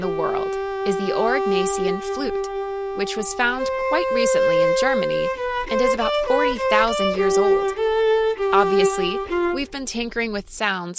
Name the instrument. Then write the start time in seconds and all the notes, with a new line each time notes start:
violin
0.00 G4
3.57 C5
5.37 B4
5.68 C5
5.99 D5
6.26 B4
6.57 C5
6.88 D5
7.16 G4
7.76 A4
8.36 G4
9.29 F4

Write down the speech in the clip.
the world is the Aurignacian flute which was found quite recently in Germany and is about 40,000 years old. Obviously, we've been tinkering with sounds